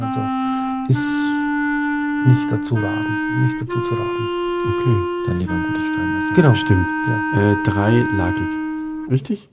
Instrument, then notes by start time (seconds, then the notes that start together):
clarinet
0.00 C4
0.91 D4
2.72 D#4
3.67 F4
5.44 D#4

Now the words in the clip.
Also ist nicht dazu raten, nicht dazu zu raten. Okay. Dann lieber ein gutes Stahlmesser. Genau. Stimmt. Ja. Äh, dreilagig. Richtig?